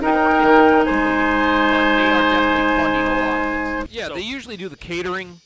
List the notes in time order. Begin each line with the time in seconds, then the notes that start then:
0.00 D#4 A#4 G5
0.43 D#3
0.83 C5 G#5
0.90 G#3